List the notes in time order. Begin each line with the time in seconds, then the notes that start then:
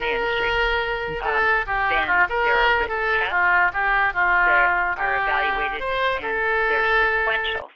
0.00 A#4
1.24 A4
1.66 G4
2.06 F4
2.29 A#4
2.88 A4
3.30 F4
3.73 G4
4.13 F4
4.97 G4
5.79 C5
6.21 A4